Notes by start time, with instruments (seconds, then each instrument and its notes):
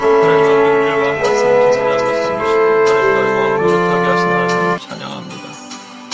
0.00 tuba A3, trombone C#4, horn A4, trumpet E5
1.18 tuba G#3, trombone B3
1.24 horn B4
1.81 trombone E4
2.39 tuba A3, horn A4, trumpet C5
2.99 tuba G3
3.57 tuba F3, trombone F4, trumpet D5